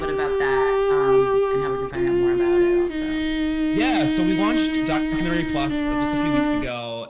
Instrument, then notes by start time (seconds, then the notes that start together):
viola
0.00 G4
1.94 F4
2.89 D#4
5.69 D4